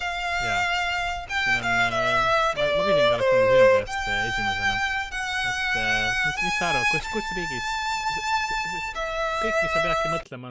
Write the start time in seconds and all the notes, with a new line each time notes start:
0.00 F5
1.29 G5
1.62 F5
1.90 E5
2.56 D5
3.18 C5
3.86 G5
5.11 F#5
6.37 G#5
7.02 A5
8.94 E5